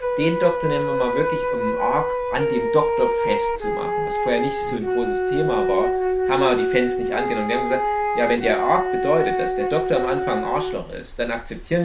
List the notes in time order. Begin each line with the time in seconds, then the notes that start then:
0.00 B4
2.37 A#4
3.59 G#4
4.79 F#4
7.16 G#4
8.38 F#4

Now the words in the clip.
Den Doktor nehmen wir mal wirklich, um Arc an dem Doktor festzumachen, was vorher nicht so ein großes Thema war, haben aber die Fans nicht angenommen. Die haben gesagt, ja, wenn der Arc bedeutet, dass der Doktor am Anfang ein Arschloch ist, dann akzeptieren